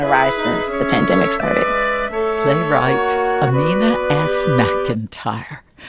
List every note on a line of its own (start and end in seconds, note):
0.00 0.36 E4
0.00 1.05 G#4
0.00 0.71 B4
0.00 2.81 E5
0.37 0.67 D#4
0.67 1.37 C#4
0.67 1.40 C#5
1.05 1.41 A4
1.40 2.10 G#3
1.40 2.12 B4
1.40 2.10 D5
2.10 2.80 A3
2.10 2.83 A4
2.10 3.52 C#5
2.81 3.51 A#3
2.81 4.23 F#4
2.81 3.51 F#5
3.51 4.92 B3
3.51 4.93 B4
3.51 4.95 D5
4.23 4.93 G4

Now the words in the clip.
a rise since the pandemic started. Playwright Amina S. McIntyre.